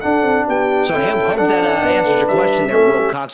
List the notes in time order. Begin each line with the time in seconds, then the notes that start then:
0.00 D4 A4 F#5
0.22 C4
0.47 B3 G4 G5
0.90 C#4 E4 A4
1.37 D4 F#5
1.59 C#4
1.81 B3 B4
2.04 A3
2.27 G3 E5
2.69 A3 C#4 A4
2.94 G4